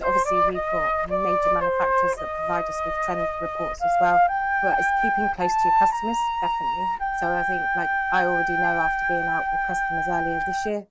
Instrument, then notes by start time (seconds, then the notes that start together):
flute
0.02 C5
0.24 D5
0.53 D#5
1.09 D5
1.61 C5
2.16 D#5
3.79 F5
4.28 G5
5.39 A5
5.91 A#5
6.99 G5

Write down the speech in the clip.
Obviously, we've got major manufacturers that provide us with trend reports as well, but it's keeping close to your customers, definitely. So I think, like, I already know after being out with customers earlier this year